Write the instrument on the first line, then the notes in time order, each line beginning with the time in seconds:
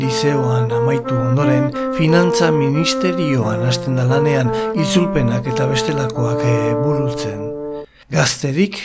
bassoon
0.00 A3
0.68 A#3
1.02 C4
1.37 D4
1.72 C4
2.05 A#3
2.71 C4
3.39 F3
4.07 A#3
4.43 A3
4.74 G3
5.44 A3
6.12 D3